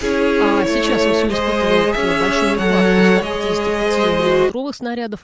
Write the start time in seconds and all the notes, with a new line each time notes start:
0.01 C#4 E4 G#4 C#5
0.63 A3 C#5
1.29 G#3 G#4 C5 D#5
1.92 C#4 C#5 E5
2.58 F#3 A4 F#5
3.20 G#3 G#4 D#5
3.85 C5
4.19 F#4